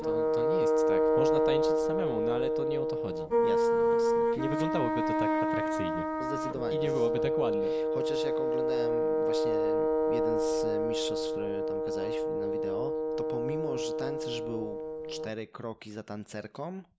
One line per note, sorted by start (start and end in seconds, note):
0.00 3.27 D#3
3.29 4.36 A#3
4.36 6.55 D#4
6.55 15.28 D#3